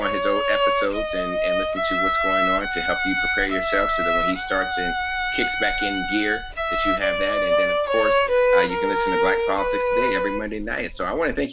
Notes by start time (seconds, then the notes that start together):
0.00 C#5
0.92 D#5
1.75 E5
2.60 F#5
3.49 E5
4.34 F#5
6.56 E5
7.00 D5
7.86 C#5
8.28 B4
8.68 A#4
9.57 B4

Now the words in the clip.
on his old episodes and, and listen to what's going on to help you prepare yourself so that when he starts and kicks back in gear, that you have that. And then, of course, uh, you can listen to Black Politics Today every Monday night. So I want to thank